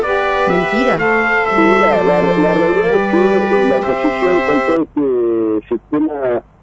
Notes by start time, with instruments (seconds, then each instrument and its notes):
0.00 double bass B3, saxophone G4, viola B4, trumpet D5
0.49 trumpet E5
0.95 double bass A3, saxophone A4, viola C5, trumpet F5
1.45 double bass G3, trumpet E5
1.92 double bass F3, trumpet D5
2.88 double bass G3, saxophone G4, viola B4
3.82 double bass C4, viola C5, trumpet E5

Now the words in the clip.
mentira? Mira, la, la realidad es que eh, la oposición con todo este sistema,